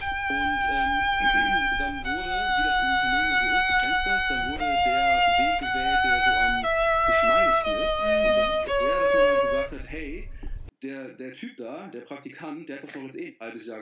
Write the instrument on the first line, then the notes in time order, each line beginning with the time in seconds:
violin
0.00 G5
2.03 F#5
4.59 F5
5.61 F#5
6.63 E5
7.63 D#5
8.67 C#5